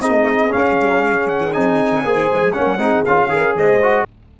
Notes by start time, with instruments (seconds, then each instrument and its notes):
0.00 tuba C4, trombone D#4, horn G#4, trumpet D#5
0.49 trombone C#4, tuba C#4, trumpet F5
1.28 trumpet F#5
1.53 tuba C4, trombone D#4, trumpet G#5
2.03 tuba A#3, trombone G#4, horn C5
2.31 tuba G#3
2.53 tuba A#3, trombone C#4, horn C#5, trumpet F#5
2.78 tuba C4, trombone D#4, horn G#4
3.05 tuba C#4, trombone F4, trumpet F5
3.29 trombone G#4, horn A#4
3.56 tuba G#3, horn C5, trumpet D#5
3.82 trombone F#4